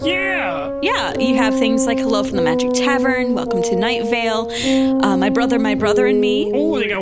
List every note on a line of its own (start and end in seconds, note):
0.00 1.13 C#4
1.14 2.30 C4
2.33 3.46 B3
3.46 4.61 A#3
4.62 5.77 C4
5.78 6.93 G#3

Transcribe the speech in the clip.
Yeah. Yeah, you have things like Hello from the Magic Tavern, Welcome to Night Vale, uh, My Brother, My Brother and Me, Oh, they got